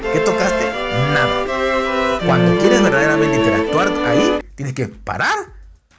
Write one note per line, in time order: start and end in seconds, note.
0.00 0.71 A3
0.00 0.73 A4
0.00 0.73 C5
0.00 1.47 F5
0.71 1.44 B3
0.71 2.20 G4
0.71 1.46 D5
1.46 2.19 C4
1.46 1.83 C5
1.46 2.19 E5
1.85 2.21 B4
2.19 2.56 F3
2.19 2.94 F4
2.19 4.04 A4
2.19 2.92 D5
2.56 2.93 G3
2.92 3.65 A3
2.92 3.68 E4
2.92 3.65 C#5
3.65 4.38 B3
3.65 4.41 D4
3.65 4.39 D5
4.04 4.41 G#4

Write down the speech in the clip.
¿Qué tocaste? Nada. Cuando quieres verdaderamente interactuar ahí, tienes que parar